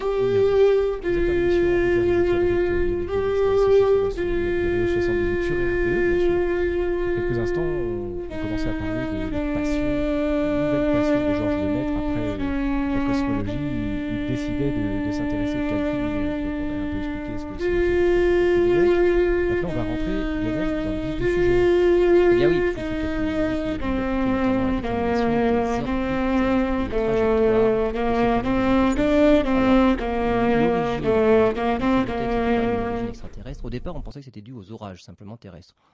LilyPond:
\new Staff \with { instrumentName = "viola" } { \time 4/4 \tempo 4 = 58 g'4 f'2 g'4 | f'1 | dis'4 d'2. | cis'4 d'2.~ |
d'4 f'2 dis'4~ | dis'8 f'4. dis'4 c'4 | ais4 c'4 a4 ais8 c'8 | d'8 c'8 ais4 a8 ais16 c'16 ais4 | }